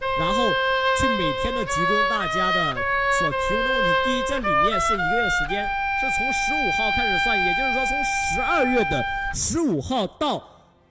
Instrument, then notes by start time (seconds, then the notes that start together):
oboe
0.01 C5
1.66 C#5
2.19 D#5
2.75 C#5
3.31 C5
4.43 D5
4.70 E5
4.97 F5
5.48 G5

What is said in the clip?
然后去每天的集中大家的所提问的问题。第一，这里面是一个月的时间，是从十五号开始算，也就是说从十二月的十五号到。